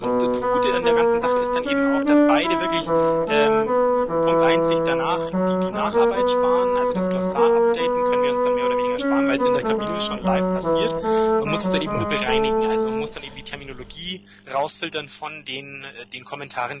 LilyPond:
\new Staff \with { instrumentName = "bassoon" } { \time 4/4 \tempo 4 = 147 b,4 b4 ais4 b4 | cis'4 d'4 e'4 e4 | a4 b4 e2~ | e4 fis4 gis8 ais8 b4~ |
b4 fis4 ais4 b4~ | b2 cis'4 b8 a8 | gis4 fis4 e4 a4 | gis8 fis8 gis4 a2 | }